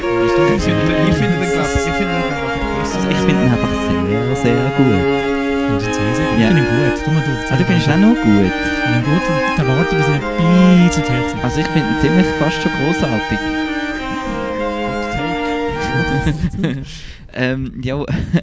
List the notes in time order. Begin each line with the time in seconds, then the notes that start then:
0.00 A#3 F4 A#4 C#5
0.57 C4 D#4 G#4 D#5
1.16 C#4 F5
2.04 C4
2.32 A#3 A#4
2.61 G#3
2.89 F#3 D#5
3.48 G#3 C4 G#4
4.07 C#3 C#4 F5
5.24 C#4
5.81 C4 D#4 G#5
6.40 D4 F4 A#4
6.97 D#4 G5
8.15 F5
8.43 D4 G5
9.01 C4 C5 G#5
9.59 A#3 G4 G5
10.19 G#3 C5 F5
10.77 A#3 D4 A#4
11.35 D#3 D#4 G5
13.10 D#4
13.66 D4
13.97 C4 C5
14.25 A#3
14.56 G#3 F5
15.14 A#3 D4 A#4
15.72 D#3 A#3 G5